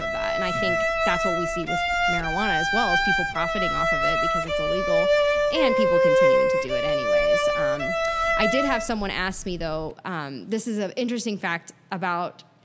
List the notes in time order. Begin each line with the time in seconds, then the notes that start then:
0.00 E5
1.66 F5
2.23 G5
3.34 E5
4.47 D5
5.54 C5
6.68 D5
7.78 E5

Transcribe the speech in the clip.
of that and i think mm-hmm. that's what we see with marijuana as well as people profiting off of it because it's illegal and people continuing to do it anyways um, i did have someone ask me though um, this is an interesting fact about